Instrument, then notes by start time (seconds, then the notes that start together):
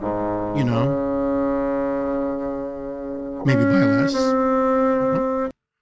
bassoon
0.00 G#2
0.69 C#3
3.45 C#4
4.12 C4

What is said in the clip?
You know, maybe buy less. I don't know.